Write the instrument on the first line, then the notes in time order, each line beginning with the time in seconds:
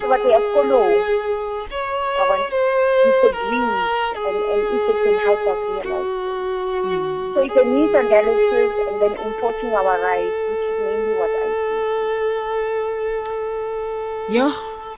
violin
0.00 G#4
1.70 C#5
2.50 C5
3.33 A#4
4.14 G#4
5.84 F#4
7.48 G#4
9.16 A4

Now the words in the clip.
so batho ya sekolong wa we've got dreams and, and if they can help us realize those. Mm. so it's a needs analysis and then enforcing our rights which is mainly what i do. Yo